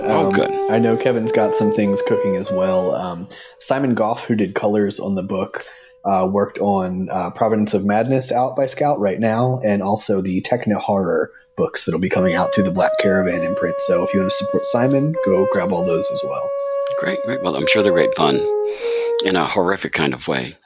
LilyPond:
\new Staff \with { instrumentName = "horn" } { \time 4/4 \tempo 4 = 99 g'2 a'4 b'4 | cis''4 b'2.~ | b'1~ | b'1~ |
b'1 | cis''4 dis''4 cis''2~ | cis''4 c''4 cis''2~ | cis''4 c''4 gis'4 ais'4 | }